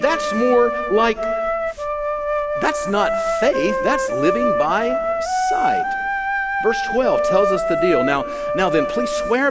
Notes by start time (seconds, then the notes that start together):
0.00 D5
1.15 E5
1.76 D5
2.92 E5
3.52 C5
4.08 D5
4.67 E5
5.25 F#5
5.83 G5
7.01 D5
7.56 E5
8.17 D5